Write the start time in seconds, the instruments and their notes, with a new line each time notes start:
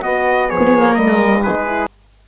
0.00 horn B3, bassoon B3, flute F#4, trumpet D#5
0.48 bassoon F3, flute G#4, trumpet C#5
0.91 bassoon G3, horn A#3, flute A#4, trumpet D#5
1.42 bassoon G#3, horn D#4, flute G#4, trumpet B4
1.66 horn E4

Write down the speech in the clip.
これはあの